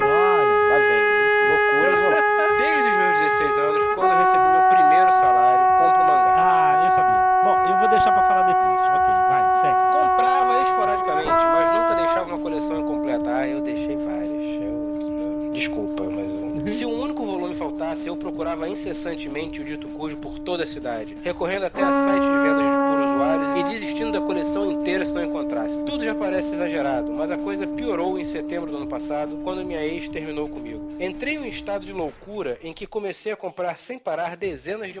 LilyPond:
\new Staff \with { instrumentName = "trombone" } { \time 4/4 \tempo 4 = 60 gis'1 | fis'1~ | fis'2.~ fis'16 e'8.~ | e'16 d'2.~ d'8.~ |
d'1~ | d'4.~ d'16 cis'2 d'16~ | d'1~ | d'1 | }